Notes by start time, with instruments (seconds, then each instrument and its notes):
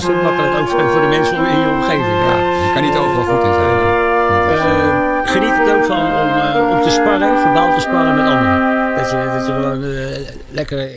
0.00 bassoon F3, clarinet F4, oboe C5, flute G#5
0.64 bassoon A#3, oboe C#5, flute G5
1.34 bassoon C4, clarinet E4, oboe C5
1.96 bassoon F3, clarinet F4, flute A5
3.25 bassoon A#3, oboe D5, flute F5
4.57 bassoon B3, clarinet D4, flute G5
5.22 bassoon C4, clarinet D#4, oboe G4
5.56 bassoon A#3
5.88 bassoon G#3, oboe C5, flute F5
6.52 bassoon A#3, clarinet D4, oboe A#4
6.84 oboe G#4
7.19 bassoon B3, oboe G4, flute G5
7.82 clarinet C4, bassoon C4, flute D#5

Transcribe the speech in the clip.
stuk makkelijker ook voor de mensen in je omgeving. Ja, je kan niet Eh, overal goed in zijn. Dat is, Eh, eh, geniet het ook van om, om te sparren, verbaal te sparren met anderen. Dat je, dat je gewoon lekker